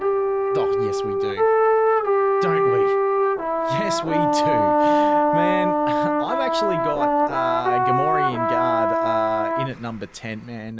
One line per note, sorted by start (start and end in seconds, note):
0.00 1.36 G4
1.36 2.04 A4
2.04 3.38 G4
3.38 4.06 E4
4.07 6.28 D4
6.28 6.95 E4
6.96 7.30 D4
7.31 7.64 E4
7.64 8.32 F#4
8.34 9.70 E4